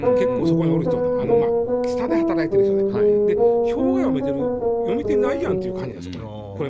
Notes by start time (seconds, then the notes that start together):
0.02 B3
0.41 E3
0.85 B3
1.28 A#3
1.66 B3
2.08 E4
2.50 G3
2.93 G#3
3.37 A#3
3.78 C4
4.19 C#4
4.38 B3
4.60 A#3
5.03 G#3
5.23 C#4
5.45 F#3